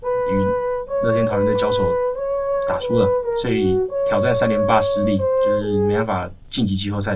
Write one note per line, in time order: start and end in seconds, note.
0.02 0.87 B4
0.87 1.30 C#5
1.30 2.15 B4
2.15 2.80 C#5
2.80 3.23 B4
3.23 3.45 A#4
3.46 3.88 F#4
3.88 5.18 C#5
5.18 5.61 C5
5.61 6.05 G#4